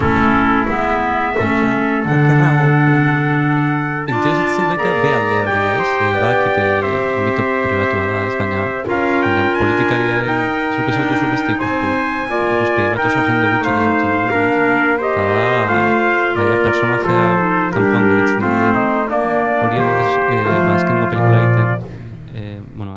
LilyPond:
<<
  \new Staff \with { instrumentName = "trumpet" } { \time 4/4 \tempo 4 = 88 a'4 e''2 fis''4~ | fis''2 a''4 ais''4 | g''2 e''2~ | e''4 f''8 g''8 gis''4 g''4~ |
g''4 gis''2 g''4 | f''2 dis''4 f''4 | d''4 c''4 ais'4 c''4 | d''4 c''2 d''4 | }
  \new Staff \with { instrumentName = "trumpet" } { \time 4/4 e'2 a'2~ | a'2 d''2~ | d''8 c''8 d''4 c''2~ | c''4 ais'2.~ |
ais'4 c''4 d''4 ais'4 | c''4 ais'4 c''2 | ais'4 a'4 g'4 f'8 dis'8 | d'4 g'4 f'2 | }
  \new Staff \with { instrumentName = "clarinet" } { \time 4/4 cis'4 b4 cis'4 d'4~ | d'2 f'4 gis'4 | g'1~ | g'4 f'2 dis'4~ |
dis'2 f'4 dis'4~ | dis'4 d'4 g'4 f'4~ | f'4. dis'8 d'4 c'4 | ais2 a4 f4 | }
  \new Staff \with { instrumentName = "double bass" } { \time 4/4 a4 gis4 a4 d4~ | d2 d'4 ais4 | dis'4 b4 c'2~ | c'4 cis'4 d'4 dis'4 |
d'4 c'4 ais4 dis'4 | a4 ais2 a4 | ais4 f4 g4 a4 | ais4 dis4 f4 ais,4 | }
>>